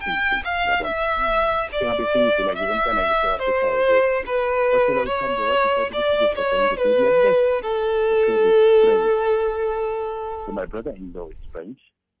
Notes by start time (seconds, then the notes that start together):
0.00 G5
0.44 F5
0.83 E5
1.72 D5
2.54 E5
3.39 C5
4.26 B4
5.06 C#5
5.92 D5
6.35 C#5
6.77 B4
7.61 A4